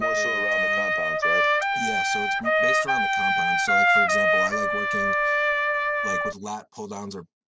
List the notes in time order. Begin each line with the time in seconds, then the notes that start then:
0.00 D#5
1.21 D5
1.60 G5
2.43 D#5
2.87 G5
3.67 F5
4.08 D#5
4.50 D5